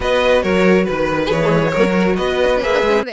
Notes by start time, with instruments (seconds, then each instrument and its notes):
0.00 cello B3, viola F#4, violin B4 D#5
0.42 cello F#3, violin A#4 C#5
0.84 violin B4
0.90 cello D#3
1.30 cello E3, viola G#4, violin C#5
1.72 cello F#3, viola F#4, violin A#4
2.15 cello B3, violin B4 D#5
2.61 cello A#3, viola G#4, violin E5
2.82 cello G#3